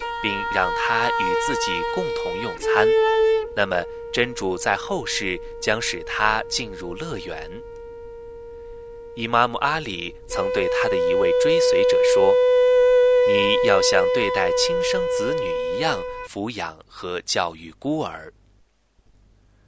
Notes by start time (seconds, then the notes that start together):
0.00 A#4
2.61 A4
3.43 A#4
10.30 B4